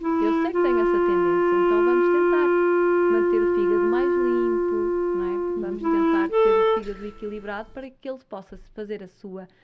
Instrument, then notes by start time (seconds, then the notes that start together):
clarinet
0.00 E4
0.51 F4
5.80 E4
6.29 A4